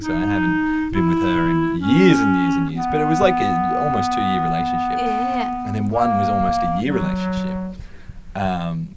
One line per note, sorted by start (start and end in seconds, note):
0.00 0.91 D#4
0.91 1.79 E4
1.79 2.69 C#4
2.75 5.90 B3
5.90 6.81 A#3
6.84 7.75 F#3